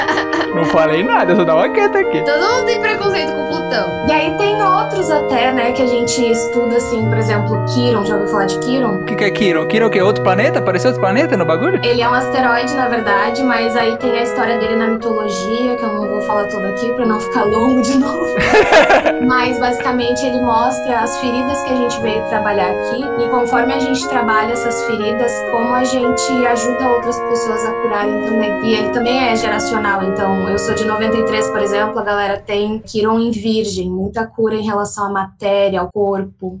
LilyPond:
<<
  \new Staff \with { instrumentName = "trumpet" } { \time 4/4 \tempo 4 = 60 dis''2 f''4 g''4~ | g''4 f''2~ f''8 dis''8~ | dis''2. b'4 | dis''4 fis''4 e''4 cis''4 |
dis''4 cis''4 dis''8 f''8 fis''4 | gis''2. fis''4 | f''4 dis''4 f''8 dis''8 cis''4 | dis''4 f''4 dis''2 | }
  \new Staff \with { instrumentName = "horn" } { \time 4/4 ais'4. a'8 ais'2~ | ais'8 c''16 d''16 c''4 ais'4 gis'8 fis'8~ | fis'1 | b'4 cis''4 b'4 cis''4~ |
cis''8 b'8 ais'8 cis''8 b'4 ais'4 | dis''4 cis''4. c''8 ais'4 | gis'8 ais'8 c''2 ais'4 | gis'8 fis'8 f'4 ais'4 c''4 | }
  \new Staff \with { instrumentName = "trombone" } { \time 4/4 g'8 f'8 dis'4 d'4 dis'4~ | dis'2~ dis'8 c'8 d'4 | ais4 b2. | fis'2 gis'4 fis'4~ |
fis'1~ | fis'4 f'4 dis'4 cis'8 dis'8 | f'8 g'8 gis'8 fis'8 f'2 | dis'4 cis'2 c'4 | }
  \new Staff \with { instrumentName = "tuba" } { \time 4/4 dis'8 d'8 c'4 ais8 gis8 g8 f8 | dis4 gis4 ais4 ais,4 | dis2 b,2 | b4 ais4 gis4 ais4 |
b4 fis8 ais8 b8 cis'8 dis'8 cis'8 | b4 cis'4 fis8 gis8 ais8 c'8 | cis'4 gis4 a4 ais4 | c'4 cis'4 g4 a4 | }
>>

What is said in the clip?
Não falei nada, só dava quieta aqui. Todo mundo tem preconceito com Plutão. E aí tem outros até, né, que a gente estuda, assim, por exemplo, Quiron. Já ouviu falar de Quiron? O que, que é Kiron? Kiron é o quê? Outro planeta? Apareceu outro planeta no bagulho? Ele é um asteroide, na verdade, mas aí tem a história dele na mitologia, que eu não vou falar toda aqui pra não ficar longo de novo. mas basicamente ele mostra as feridas que a gente veio trabalhar aqui e conforme a gente trabalha essas feridas, como a gente ajuda outras pessoas a curarem também. E ele também é geracional, então eu sou de 93, por exemplo, a galera tem Quiron em Virgem, muita cura em relação à matéria, ao corpo.